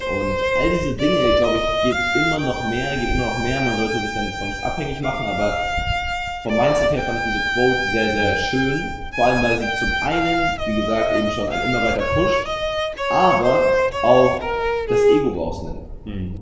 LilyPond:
\new Staff \with { instrumentName = "violin" } { \time 4/4 \tempo 4 = 125 c''2 d''4 dis''4 | f''4 g''2.~ | g''2~ g''8 f''4.~ | f''4. d''4 g''4.~ |
g''2. gis''4 | g''4 f''4 dis''2 | f''4 cis''4 dis''4 cis''4 | c''4 cis''4 ais'4 gis'4 | }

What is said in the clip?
Und all diese Dinge, glaube ich, geht immer noch mehr, geht immer noch mehr. Man sollte sich dann davon nicht abhängig machen, aber vom Mindset her fand ich diese Quote sehr, sehr schön. Vor allem, weil sie zum einen, wie gesagt, eben schon ein immer weiter pusht, aber auch das Ego rausnimmt. Mhm.